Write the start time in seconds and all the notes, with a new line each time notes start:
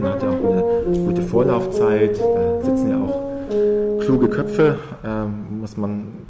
0.01 C#4
0.20 C4
0.42 A#3
0.84 F3
1.33 F#3
1.72 G#3
2.19 A#3
2.62 C4
3.05 C#4
3.48 G#3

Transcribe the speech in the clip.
Man hatte auch eine gute Vorlaufzeit, da sitzen ja auch kluge Köpfe, ähm, muss man